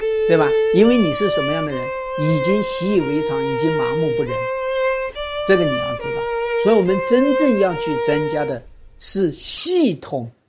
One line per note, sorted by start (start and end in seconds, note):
0.00 0.83 A4
0.83 1.68 D5
1.70 2.97 C5
2.97 4.26 A#4
4.26 5.12 C5
5.15 5.99 D5
5.99 6.85 A#4
6.86 7.68 C5
7.68 8.54 A#4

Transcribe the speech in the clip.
对吧？因为你是什么样的人？已经习以为常，已经麻木不仁，这个你要知道。所以，我们真正要去增加的是系统